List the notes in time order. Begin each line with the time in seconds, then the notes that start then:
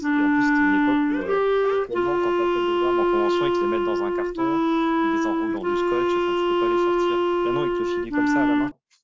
0.00 D4
1.25 G4
1.93 F4
4.35 E4
5.60 F4
8.08 D4